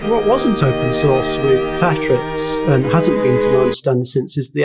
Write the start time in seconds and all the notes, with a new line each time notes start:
0.00 D#3 A#3 G4 D#5
1.88 D#4 A#4
2.81 G#3 G#4 B4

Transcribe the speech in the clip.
What wasn't open source with Tactrix and hasn't been, to my understanding, since is the